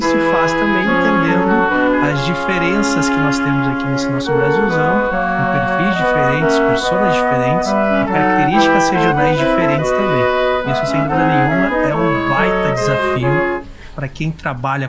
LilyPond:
<<
  \new Staff \with { instrumentName = "flute" } { \time 4/4 \tempo 4 = 141 b'2 cis''4 a'4 | b'4 gis'2.~ | gis'2 a'4 b'4 | cis''2 dis''4 e''4 |
dis''2 e''4 fis''4 | g''4 fis''4 e''4 dis''4~ | dis''4 e''4 fis''4 e''8 dis''8 | cis''4 dis''2 cis''4 | }
  \new Staff \with { instrumentName = "oboe" } { \time 4/4 gis'2.~ gis'8 fis'8~ | fis'8 gis'8 f'2.~ | f'2 fis'2~ | fis'1~ |
fis'2 b'4 a'4 | g'4 c''8 b'4 a'8 b'4~ | b'2 a'16 gis'4.~ gis'16 | cis''2 c''4 gis'4 | }
  \new Staff \with { instrumentName = "clarinet" } { \time 4/4 e'2 cis'2 | d'4 cis'2.~ | cis'2. b4 | ais2 b4 cis'4 |
b2~ b8 cis'8 dis'4 | e'4. dis'8 e'4 fis'4~ | fis'4 b8 cis'8 dis'4 cis'8 dis'8 | e'4 a'4 gis'8 fis'8 f'4 | }
  \new Staff \with { instrumentName = "bassoon" } { \time 4/4 e2 f4 fis4 | b,4 cis2.~ | cis4 cis'4 ais4 gis4 | fis2 b4 ais4 |
b2 g4 fis4 | e4 a8 b8 c'4 b4~ | b4 gis4 c'4 cis'8 b8 | a8 gis8 fis4 gis4 cis4 | }
>>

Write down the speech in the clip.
se faz também entendendo as diferenças que nós temos aqui nesse nosso Brasilzão, com perfis diferentes, personas diferentes e características regionais diferentes também. Isso, sem dúvida nenhuma, é um baita desafio para quem trabalha